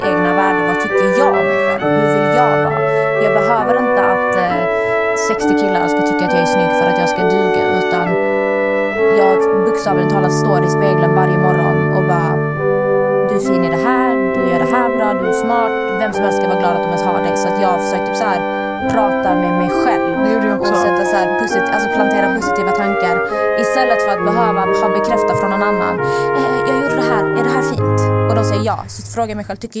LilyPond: <<
  \new Staff \with { instrumentName = "trumpet" } { \time 4/4 \tempo 4 = 67 d''4. e''8 fis''4 e''4 | d''4 e''4 fis''4 g''4 | fis''4 e''4. d''4.~ | d''2. e''4~ |
e''4 fis''4 g''2~ | g''2. gis''4 | g''4 f''4 dis''4 cis''4 | c''4 ais'2 gis'4 | }
  \new Staff \with { instrumentName = "horn" } { \time 4/4 a'4 b'8 cis''8 d''4 cis''4 | b'4 a'2 b'4 | fis'4 b'4 a'4 fis'4~ | fis'2 g'2~ |
g'4 a'4 b'2~ | b'4 c''2. | ais'4 gis'8 ais'8 c''4 ais'4~ | ais'8 gis'4. g'4 dis'4 | }
  \new Staff \with { instrumentName = "trombone" } { \time 4/4 fis'4 g'4 a'4. g'8 | fis'4 e'4 d'2~ | d'2 cis'4 a4~ | a2 b4 c'4~ |
c'2 d'2~ | d'4 e'8 f'8 g'8 e'8 f'8 dis'8 | cis'8 dis'8 f'8 g'8 gis'4. dis'8~ | dis'4 f'4 dis'8 cis'8 c'4 | }
  \new Staff \with { instrumentName = "tuba" } { \time 4/4 d'4 g4 d4 a4 | b4 cis'4 d'4 b4 | a4 g4 a4 d4~ | d2 g4 c'4 |
b4 a4 g2~ | g4 c'8 d'8 e'8 c'8 f'4 | ais8 c'8 cis'4 gis4 f8 g8 | gis4 cis4 dis4 gis,4 | }
>>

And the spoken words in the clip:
egna värde. Vad tycker jag om mig själv? Hur vill jag vara? Jag behöver inte att eh, 60 killar ska tycka att jag är snygg för att jag ska duga. Utan jag bokstavligen talat står i spegeln varje morgon och bara du är fin i det här, du gör det här bra, du är smart. Vem som helst ska vara glad att de ens har dig. Så att jag har försökt typ så här, prata med mig själv och sätta så här posit- alltså plantera positiva tankar istället för att behöva ha bekräftat från någon annan. Eh, jag gjorde det här, är det här fint? Och de säger ja. Så frågar jag mig själv, tycker